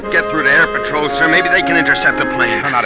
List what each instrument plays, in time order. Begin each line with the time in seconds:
0.00 bassoon G#3, clarinet G#4, oboe C5, flute D#5
1.02 bassoon C#3, oboe C#5, flute F5
1.58 bassoon C#4, clarinet C#4, oboe G#4
1.80 flute F#5
2.08 bassoon C4, clarinet D#4, flute G#5
2.34 clarinet F4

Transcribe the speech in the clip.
get through to Air Patrol, sir. Maybe they can intercept the plane. not